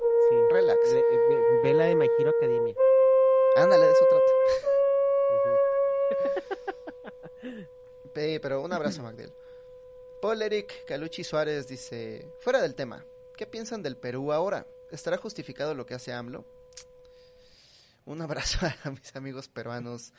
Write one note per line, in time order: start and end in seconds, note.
0.00 2.76 A#4
2.76 4.60 C5
4.62 6.43 C#5
6.43 17.50 B4